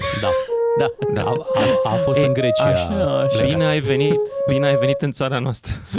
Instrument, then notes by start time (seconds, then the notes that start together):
horn
0.00 C#5
0.23 C5
0.48 A#4
0.98 G#4
1.20 A#4
1.45 C5
1.89 C#5
2.37 D#5
2.88 C#5
3.53 C5
3.81 G#4
4.28 C#5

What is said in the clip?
Da. Da. da. A, a, a fost E, în Grecia. Așa, așa. Bine ai venit, bine ai venit în țara noastră.